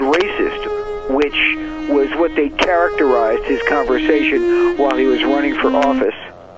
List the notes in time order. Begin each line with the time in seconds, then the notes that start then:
0.01 G#4
1.28 D#4
2.59 G#4
3.46 A#4
3.88 D#4
4.33 F4
4.75 D#4
5.59 C4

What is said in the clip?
racist, which was what they characterized his conversation while he was running for office,